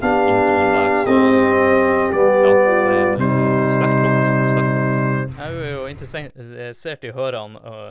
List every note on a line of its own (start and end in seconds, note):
0.00 1.06 B3
0.00 1.07 D4
0.00 2.63 G4
0.00 1.06 F5
1.06 2.11 C4
1.06 2.13 C4
1.06 2.11 D#5
2.12 3.16 G3
2.12 3.18 B3
2.12 3.17 D5
2.67 3.18 F4
3.16 5.27 C3
3.16 5.28 G3
3.16 5.29 D#4
3.16 5.30 C5